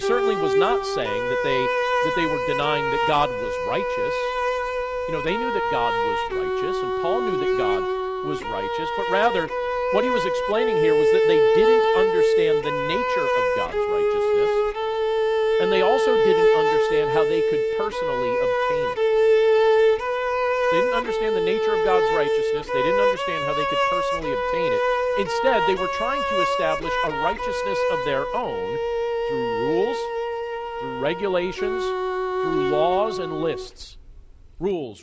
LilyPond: \new Staff \with { instrumentName = "violin" } { \time 4/4 \tempo 4 = 57 g'4 b'4. ais'8 b'4~ | b'4 ais'4 fis'2 | ais'4 b'4 a'2 | b'4 gis'4 a'2~ |
a'4 b'4 a'4 b'4 | a'4. b'8 cis''4 b'4 | ais'8 cis''4 b'16 ais'16 b'4 ais'4~ | ais'2 fis'2 | }